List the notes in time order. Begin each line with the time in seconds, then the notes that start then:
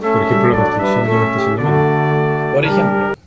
0.00 A3 C#4 A4 E5
0.28 G3
0.52 F#3 D4 D5
0.78 G3 B4 E5
1.04 A3 C#4 A4
1.32 G4
1.57 D3 A3 F#4 D5
2.61 G3 D4 G4 A#4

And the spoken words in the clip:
Por ejemplo, la construcción de una estación de metro. Por ejemplo,